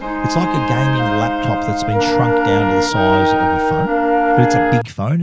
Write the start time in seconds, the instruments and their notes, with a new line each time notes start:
0.00 bassoon G#3, clarinet D#4, oboe C5, flute G#5
0.97 flute F5
1.92 bassoon A#3, clarinet D4, oboe A#4
2.89 bassoon D#3, clarinet D#4, flute G5
3.84 bassoon A#3, clarinet D4, flute F5
4.35 oboe G#4